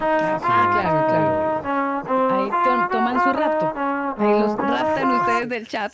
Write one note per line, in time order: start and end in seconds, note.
0.00 0.41 D#4
0.43 0.84 F4
0.84 1.63 D#4
1.63 2.05 C#4
2.07 2.48 C4
2.51 2.89 F4
2.89 3.10 F#4
3.14 3.34 F4
3.34 3.74 D#4
3.74 4.16 C#4
4.16 4.58 G#3
4.60 4.79 C#4
4.79 5.00 D#4
5.01 5.43 F4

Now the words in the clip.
Entonces, Ah, sí, Ah, obvio, claro, claro. obvio, obvio. Ahí to- toman su rapto. Ahí los Sí. raptan ustedes del chat.